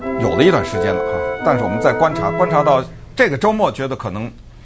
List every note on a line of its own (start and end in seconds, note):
0.00 0.35 C4
0.00 1.39 E4
0.00 0.70 G4
0.00 0.69 E5
0.35 0.70 B3
0.71 1.40 A3
0.71 1.40 C5
0.71 2.09 F#5
1.39 2.09 B3
1.39 2.08 D#4
1.39 1.73 B4
1.73 2.08 A4
2.09 2.78 E3
2.09 2.79 E4
2.09 2.82 G#4
2.09 2.78 E5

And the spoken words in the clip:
有了一段时间了哈，但是我们在观察，观察到这个周末，觉得可能